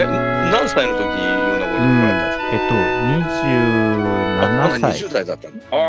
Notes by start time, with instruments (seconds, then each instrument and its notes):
0.00 horn C#4, bassoon C#4, oboe G#4 E5
0.80 bassoon B3, horn D#4, oboe B4 F#5
1.61 horn E4, bassoon E4, oboe G#5
2.38 bassoon D#4, horn F#4, oboe A5
3.19 horn E4, bassoon E4, oboe G#5
3.97 bassoon B3, oboe A4 F#5
4.41 horn D#4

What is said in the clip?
え 何歳の時に米子に来られたんですか、えっとあまだ27歳20代だったの？